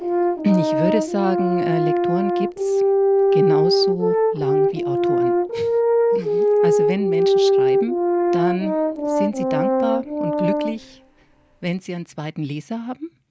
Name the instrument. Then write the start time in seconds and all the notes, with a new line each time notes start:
horn
0.00 F4
0.36 D#4
1.06 F4
2.56 G4
3.99 A4
4.36 G4
4.75 F4
5.49 A#4
6.22 G#4
6.95 G4
7.87 F4
8.58 D#4
8.96 D4
9.31 C4
10.04 D4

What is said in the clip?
Ich würde sagen, äh, Lektoren gibt es genauso lang wie Autoren. Mhm. Also wenn Menschen schreiben, dann sind sie dankbar und glücklich, wenn sie einen zweiten Leser haben